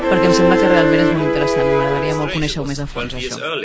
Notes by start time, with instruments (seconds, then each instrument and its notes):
0.00 cello C4, viola E4, violin A4 C5
0.59 cello D4
1.16 cello E4, violin G#4 B4